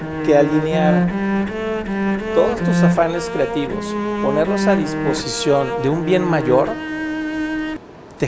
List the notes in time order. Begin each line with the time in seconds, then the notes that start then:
0.00 D#3
0.70 F3
1.10 G3
1.48 A3
1.87 G3
2.19 A3
2.60 F3
2.96 A#3
3.70 G#3
4.45 G3
4.81 D#3
5.19 A#3
5.91 D#3
6.67 D#4